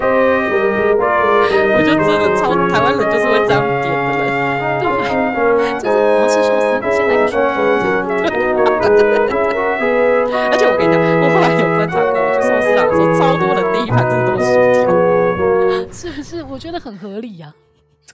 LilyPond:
<<
  \new Staff \with { instrumentName = "trumpet" } { \time 4/4 \tempo 4 = 121 dis''2 d''4 dis''4 | c''4 cis''4 dis''4 f''4~ | f''2.~ f''16 fis''8 gis''16~ | gis''4.~ gis''16 e''4 fis''4~ fis''16~ |
fis''16 e''8 dis''8 cis''8 b'4 e''4~ e''16~ | e''8. dis''4 e''2~ e''16 | fis''8 e''8 dis''4 cis''2 | b'4 dis''4 cis''2 | }
  \new Staff \with { instrumentName = "horn" } { \time 4/4 c''4 ais'2. | gis'1~ | gis'2~ gis'8. ais'4 c''16~ | c''4.~ c''16 gis'4 cis''8 b'8 ais'16~ |
ais'16 gis'8 fis'4 gis'8 ais'8 gis'8 ais'8 b'16~ | b'1 | cis''4. b'4. ais'4 | fis'2 gis'4 fis'4 | }
  \new Staff \with { instrumentName = "trombone" } { \time 4/4 g'2 f'4 dis'4~ | dis'4 cis'4. c'8 cis'4~ | cis'4~ cis'16 dis'8 f'8 dis'8 cis'4 dis'16~ | dis'4.~ dis'16 e'8 dis'8 cis'4~ cis'16~ |
cis'8. dis'2 e'8 fis'8 gis'16~ | gis'8. fis'4 gis'2~ gis'16 | fis'4. gis'16 a'16 gis'4 fis'8 e'8 | dis'4 b2 ais4 | }
  \new Staff \with { instrumentName = "tuba" } { \time 4/4 c'4 g8 gis8 ais8 gis8 g8 dis8 | gis8 fis8 f8 cis8 gis4 cis4~ | cis4.~ cis16 cis'8 c'8 ais4 gis16~ | gis4.~ gis16 cis'8 b8 ais8 gis8 fis16~ |
fis8. b8 ais8 gis4 cis'4 b16~ | b4.~ b16 e2~ e16 | ais4 b4 e4 fis4 | b,4 b4 f4 fis4 | }
>>